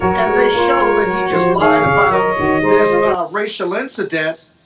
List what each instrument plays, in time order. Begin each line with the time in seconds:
0.00 tuba F#3, saxophone F#4 A#4, trumpet C#5
0.27 tuba G#3
0.53 tuba A#3, saxophone F4
0.79 tuba G#3
1.03 tuba F#3, saxophone F#4
1.30 tuba F3, saxophone C5
1.57 tuba D#3, saxophone G#4 C#5, trumpet F5
1.84 tuba C#3
2.09 tuba F#3, saxophone A#4, trumpet D#5
2.37 tuba D#3, saxophone F#4
2.60 tuba G#3, saxophone D#4 C5
2.88 saxophone F4
3.04 saxophone F#4